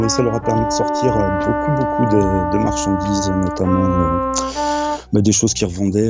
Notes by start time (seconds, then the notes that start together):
0.00 C#4
0.42 D4
3.64 C4
4.53 D4